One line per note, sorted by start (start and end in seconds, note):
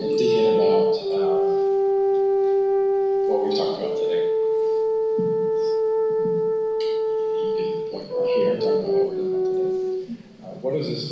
0.00 1.01 A4
1.01 3.78 G4
3.79 8.08 A4
8.09 8.58 B4
8.58 8.83 A4
8.83 9.08 G4
9.08 10.09 F#4